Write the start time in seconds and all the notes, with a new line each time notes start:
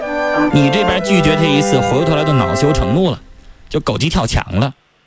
0.00 B3 D4 D5 G5
0.50 A3 C5 F5
0.97 G3 G4 B4 E5
1.53 F5
1.99 C4 C5 E5